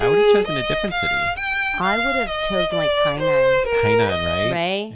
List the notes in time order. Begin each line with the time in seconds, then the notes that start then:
0.00 G#4
0.44 D#5
0.90 F5
1.36 G5
1.82 F5
2.26 D#5
2.71 D5
3.19 C5
3.64 A#4
4.09 D#5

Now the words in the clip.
I would have chosen a different city. I would have chosen like Tainan. Tainan, right? Right?